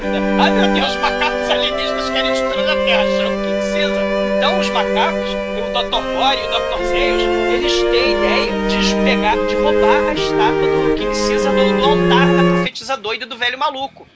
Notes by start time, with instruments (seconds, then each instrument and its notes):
0.00 cello G3, viola D4, violin B4 G5
0.84 cello B3, viola G4, violin D5
1.68 cello C4, violin E5
2.10 violin C5
2.54 cello G3, violin D5
3.37 violin B4
5.91 cello C4, violin C5 D#5
6.33 cello A#3
6.77 cello A3, viola F4, violin F5
7.60 cello A#3, violin A#4 D5
8.04 cello G#3
8.47 cello G3, viola D#4, violin D#5
9.29 cello G#3, violin G#4 C5
10.13 cello D#3, violin G4 A#4
10.97 cello G#3, violin G#4 C5
11.40 cello G3
11.82 cello F3, viola F4, violin C#5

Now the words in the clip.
né? Ah, meu Deus, macacos alienígenas querem destruir a Terra, chama o King Caesar. Então, os macacos, o Dr. Gore e o Dr. Zeus, eles têm a ideia de pegar, de roubar a estátua do King Caesar do, do altar da profetisa doida do velho maluco.